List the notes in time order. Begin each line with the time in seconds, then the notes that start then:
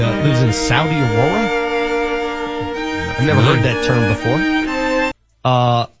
0.00 G3 D#4 A#4 D#5
0.23 D#3
0.47 A#3 F5
0.96 D4
2.73 D#4 G5
3.69 A#3 D4 G#5
4.17 D#4 G5
4.65 C4 C5 A5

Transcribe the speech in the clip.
uh, lives in Saudi Aurora. I'm not I've never heard that term before. Uh,